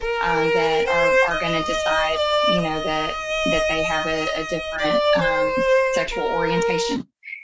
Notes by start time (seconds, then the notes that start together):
0.00 A#4
0.85 C5
1.30 D#5
2.16 D5
2.59 D#5
4.79 D5
5.19 C5
6.10 A#4